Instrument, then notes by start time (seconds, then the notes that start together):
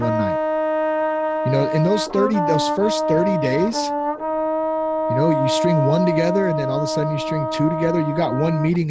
trombone
0.00 D#4
2.13 C4
2.32 D4
2.79 D#4
3.71 D4
4.18 D#4